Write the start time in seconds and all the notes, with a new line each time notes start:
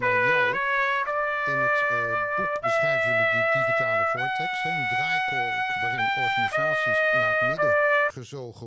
0.01 B4
0.53 C#5
1.06 D5
2.62 E5
4.17 F#5
5.98 G5
6.51 D#5
7.57 D5